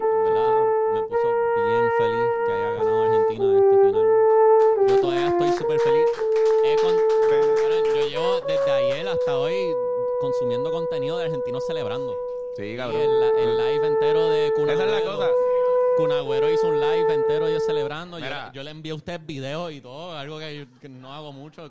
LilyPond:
\new Staff \with { instrumentName = "horn" } { \time 4/4 \tempo 4 = 107 a'2 ais'2~ | ais'4 a'4 g'4 a'4~ | a'8 g'8 f'4 ais'4 a'4~ | a'2~ a'8 b'8 cis''4 |
b'1~ | b'2. a'4~ | a'2. b'4~ | b'4 a'2. | }